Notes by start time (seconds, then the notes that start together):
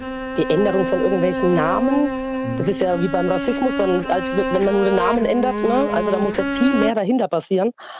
0.00 C4
2.88 C#4
4.03 C4
4.64 A#3
5.18 G#3
6.37 C#4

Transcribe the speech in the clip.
die Änderung von irgendwelchen Namen, mhm. das ist ja wie beim Rassismus, dann als wenn man nur den Namen ändert, ne? also da muss ja viel mehr dahinter passieren.